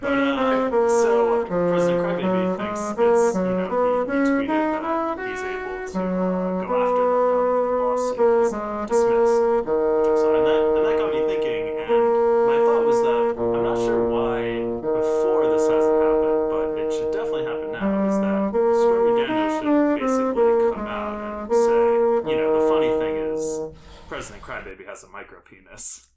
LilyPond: \new Staff \with { instrumentName = "bassoon" } { \time 4/4 \tempo 4 = 81 cis'8 c'8 ais4 f4 fis8 gis8 | ais8 fis8 b8 cis'8 dis'8 e'8 fis'4 | fis4 b2 ais8 gis8 | ais4 dis2. |
ais2 ais,2 | dis1 | g4 ais4 dis'8 d'8 c'8 ais8 | gis4 ais4 dis2 | }